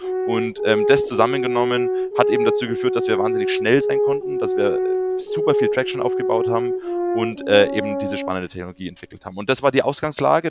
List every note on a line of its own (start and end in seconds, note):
0.00 0.52 F#4
0.55 1.08 G#4
1.11 2.11 F#4
2.11 2.63 G#4
2.65 3.69 F#4
3.71 4.20 G#4
4.20 5.24 F#4
5.26 5.78 G#4
5.79 6.82 F#4
6.82 7.34 F4
7.35 8.40 C#4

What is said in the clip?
Und ähm, das zusammengenommen hat eben dazu geführt, dass wir wahnsinnig schnell sein konnten, dass wir äh, super viel Traction aufgebaut haben und äh, eben diese spannende Technologie entwickelt haben. Und das war die Ausgangslage.